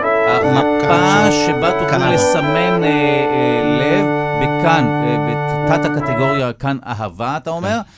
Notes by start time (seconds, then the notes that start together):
0.00 C#4 E4 A4 E5
0.41 D4 F#5
0.82 D3
1.19 D4
1.60 C#4 E4
2.00 B3 D4 B4 G5
2.42 C#4 E4 A4
2.79 D4 F#5
3.61 D3
5.62 D4
5.99 C#4 E4 E5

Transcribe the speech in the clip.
המפה. שבה תוכלו. לסמן אה, אה, לב בכאן, אה, בתת הקטגוריה כאן אהבה, אתה אומר,